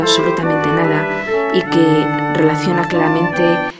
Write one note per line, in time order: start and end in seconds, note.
0.00 0.40 A3
0.00 0.41 E4
0.00 0.17 A4
0.00 0.43 C5
0.17 0.38 G4
0.40 0.61 B3
0.40 1.24 D4
0.40 0.82 F#4
0.40 0.84 D5
0.62 0.82 A3
0.82 1.23 G3
0.82 1.23 B4
0.82 1.66 E5
1.26 1.63 A3
1.26 1.66 C#4
1.26 2.91 A4
1.63 2.87 D3
1.63 2.89 D4
1.63 2.69 F#5
2.71 3.33 A5
2.89 3.31 D4
2.89 3.30 F4
2.89 3.70 D5
3.31 3.70 B3
3.31 3.70 D4
3.31 3.70 G5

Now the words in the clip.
absolutamente nada y que relaciona claramente